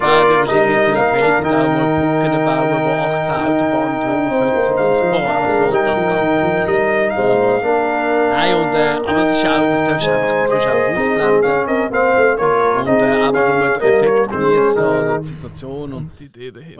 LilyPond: <<
  \new Staff \with { instrumentName = "trumpet" } { \time 4/4 \tempo 4 = 126 d''4 dis''4 f''4 g''4~ | g''1~ | g''2 f''2 | g''2 dis''4 f''4~ |
f''2. g''4~ | g''4 gis''4 dis''2 | f''8 dis''8 f''4 cis''4 dis''4 | f''4 dis''8 cis''8 c''4 ais'4 | }
  \new Staff \with { instrumentName = "horn" } { \time 4/4 ais'1~ | ais'1~ | ais'4 c''2 ais'4~ | ais'2. c''4 |
ais'1~ | ais'4 c''2 gis'4~ | gis'8 ais'8 c''4 ais'4 gis'4~ | gis'4 ais'4 gis'2 | }
  \new Staff \with { instrumentName = "trombone" } { \time 4/4 f'4 dis'4. d'8 dis'4~ | dis'1~ | dis'2. d'4 | dis'1 |
d'2. dis'4~ | dis'2 gis'4 dis'8 c'8 | cis'4 c'4 f'4 dis'4 | cis'4 ais4 c'8 cis'8 dis'4 | }
  \new Staff \with { instrumentName = "tuba" } { \time 4/4 ais4 g4 ais4 dis4~ | dis2. dis'4~ | dis'8 d'8 c'8 ais8 gis8 f8 ais8 gis8 | g8 f8 dis8 f8 g4 gis4 |
ais2. dis'4 | dis4 gis4. ais8 c'8 gis8 | cis'8 c'8 ais8 a8 ais4 c'4 | cis'4 g4 gis4 dis4 | }
>>